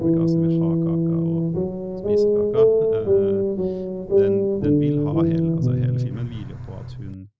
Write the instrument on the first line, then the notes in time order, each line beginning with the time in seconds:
tuba
0.00 E3
1.54 F#3
2.03 G#3
2.53 A3
3.05 G3
3.57 F#3
4.10 G3
4.62 D3
5.12 E3
5.61 B2